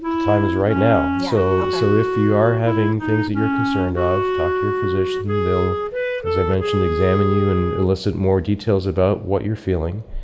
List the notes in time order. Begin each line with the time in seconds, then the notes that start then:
0.00 E4
0.64 C#4
1.32 F#4
2.62 E4
2.96 D#4
3.31 C#4
3.93 F#4
5.25 G#4
5.91 B4
6.22 A4
6.58 G#4